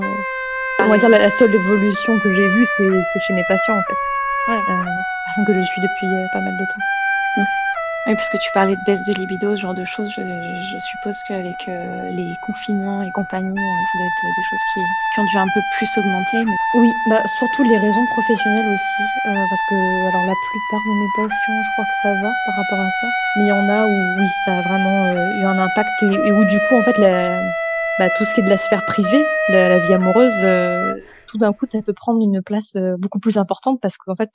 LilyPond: \new Staff \with { instrumentName = "trumpet" } { \time 4/4 \tempo 4 = 62 c''2 d''4 e''4 | cis''4 fis''2 g''4 | e''4 fis''2.~ | fis''2 a''2 |
g''4 a''2 g''4 | a''4 b''4 g''4 fis''4~ | fis''4 g''4 fis''4 dis''4 | e''2 dis''4 e''4 | }